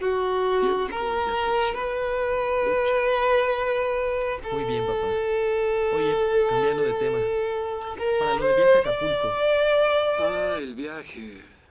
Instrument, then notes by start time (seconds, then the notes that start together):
violin
0.00 F#4
0.91 A#4
1.74 B4
4.43 A4
7.98 A#4
8.41 C5
8.84 D5